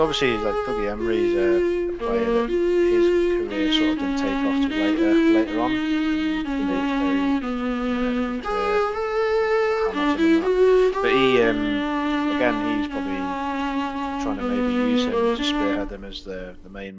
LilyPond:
\new Staff \with { instrumentName = "viola" } { \time 4/4 \tempo 4 = 121 gis'2 f'2 | ais4 f'2 dis'4 | cis'4. dis'8 e'4 dis'4~ | dis'4 cis'2 b4~ |
b4 gis'4 a'2 | d'8 e'8 fis'4 g'4 d'4~ | d'2 cis'2~ | cis'4 b4. ais8 d'4 | }